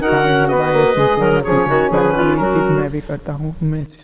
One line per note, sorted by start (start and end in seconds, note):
0.00 0.23 D#4
0.00 0.94 F#4
0.00 0.48 A#4
0.00 0.48 F#5
0.23 0.47 C#4
0.48 0.73 B3
0.48 1.19 B4
0.48 1.42 D#5
0.73 0.94 A#3
0.94 1.18 G#3
0.94 1.41 G#4
1.19 1.42 F#3
1.19 1.43 A#4
1.43 1.68 F3
1.43 2.85 C#4
1.43 1.67 G#4
1.43 1.90 C#5
1.67 1.90 D#3
1.67 1.89 F#4
1.89 2.13 F3
1.89 2.12 G#4
1.89 2.36 B4
2.14 2.39 C#3
2.14 2.38 F4
2.36 2.86 F#3
2.36 2.86 F#4
2.36 2.84 A#4